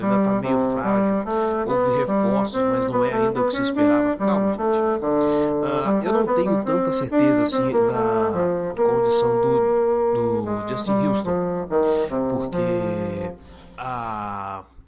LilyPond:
\new Staff \with { instrumentName = "bassoon" } { \time 4/4 \tempo 4 = 144 g4 c4 g4 a4 | b4 g4 c'4 b8 a8 | b8 cis'8 d'4 g4 a4 | d2 g8 a8 b8 g8 |
c'4 d'4 c'8 ais8 a4 | f4 ais2.~ | ais4 gis4 g4 f4 | dis4 c4 f2 | }